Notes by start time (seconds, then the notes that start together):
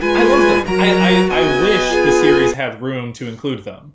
0.00 G#3 F4 B4 G#5
0.66 F#3 F#4 A#4 A#5
1.28 B3 D#5 G#5
1.89 F4 G#4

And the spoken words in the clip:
I love them. I, I I wish the series had room to include them.